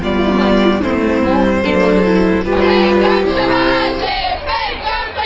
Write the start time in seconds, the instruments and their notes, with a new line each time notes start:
0.00 cello G3, viola B3, violin F4 D5
0.81 cello A3, viola C4, violin E4 C5
1.23 cello G3
1.64 cello F#3, viola D4, violin A4
2.04 viola E4
2.44 cello G3, viola F4, violin G4 B4
3.24 cello C3, viola E4, violin C5